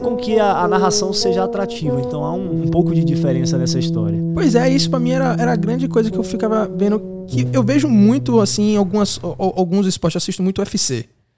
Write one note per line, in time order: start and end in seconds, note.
0.00 0.29 B3
0.29 0.60 A#3
0.60 1.21 G#3
1.21 1.82 A#3
1.85 2.44 B3
2.44 6.10 E3
6.10 7.31 F#3
7.31 8.54 B2